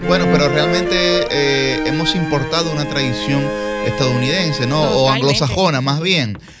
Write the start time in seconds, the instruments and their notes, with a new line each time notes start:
0.00 cello F3, viola C4, violin A4 F5
0.42 cello A3, viola F4, violin C5
0.85 cello A#3, violin A#4 D5
1.28 viola D#4, cello D#4, violin G5
2.14 cello D#3
2.58 cello G#3, violin C5 G#5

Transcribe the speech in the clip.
Bueno, pero realmente eh, hemos importado una tradición estadounidense, ¿no? O anglosajona, más bien.